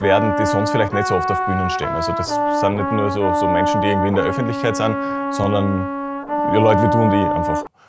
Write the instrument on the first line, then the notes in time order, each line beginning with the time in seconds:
trombone
0.01 D4
0.91 F#4
1.82 E4
2.28 D4
2.76 C#4
3.20 D4
4.16 C#4
6.27 D4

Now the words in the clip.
werden, die sonst vielleicht nicht so oft auf Bühnen stehen. Also das sind nicht nur so, so Menschen, die irgendwie in der Öffentlichkeit sind, sondern ja, Leute wie du und ich einfach.